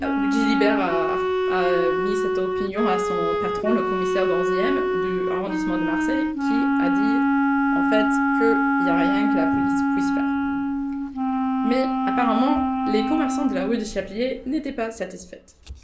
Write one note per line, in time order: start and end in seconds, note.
0.00 0.87 C#4
0.87 2.69 F#4
2.74 3.62 G#4
3.62 5.44 F#4
5.45 6.34 D#4
6.34 11.12 C#4
11.13 13.86 C4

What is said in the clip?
Gilibert a, mis cette opinion à son patron, le commissaire d'Onzième du arrondissement de Marseille, qui a dit en fait qu'il n'y a rien que la police puisse faire. Mais apparemment, les commerçants de la rue de Chaplier n'étaient pas satisfaits.